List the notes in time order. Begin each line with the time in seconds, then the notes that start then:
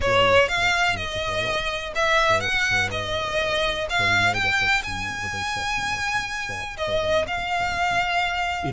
0.01 C#5
0.48 F5
0.96 D#5
1.95 E5
2.40 F#5
2.91 D#5
3.89 F5
4.34 G5
4.83 G#5
6.77 D#5
7.27 F5